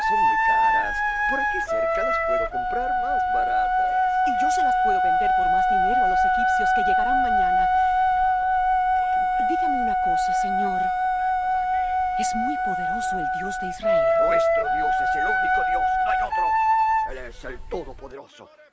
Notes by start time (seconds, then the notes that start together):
0.00 A5
0.82 G#5
1.67 E5
2.50 F#5
13.82 E5
14.63 F#5
16.29 A5